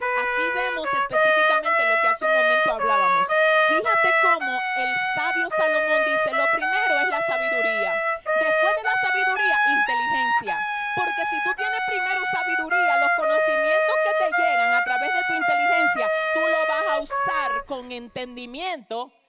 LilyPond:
\new Staff \with { instrumentName = "trumpet" } { \time 4/4 \tempo 4 = 109 b'4. cis''8 dis''4 e''4 | dis''4 cis''4 dis''4 e''4 | fis''2 dis''4. e''8 | fis''4 e''2 dis''4 |
fis''4 gis''4 ais''4 gis''4~ | gis''4 fis''2 f''4 | dis''2 f''4 fis''4 | f''4 dis''2 cis''4 | }